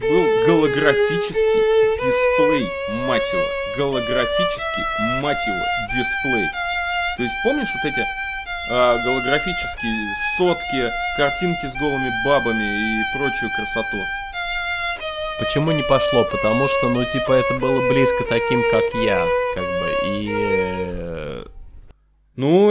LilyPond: \new Staff \with { instrumentName = "violin" } { \time 4/4 \tempo 4 = 92 a'4 gis'4 a'4 b'4 | cis''2 d''4 e''4 | f''4 g''4 f''4 g''4~ | g''4 f''2 gis''4 |
f''2 g''2~ | g''2 f''4 dis''4 | d''4 cis''4 dis''8 cis''8 b'4 | ais'4 b'4 cis''4 ais'4 | }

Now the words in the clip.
был голографический дисплей, мать его. Голографический, мать его, дисплей. То есть, помнишь вот эти а, голографические сотки, картинки с голыми бабами и прочую красоту? Почему не пошло? Потому что, ну, типа, это было близко таким, как я, как бы, и... э, Ну,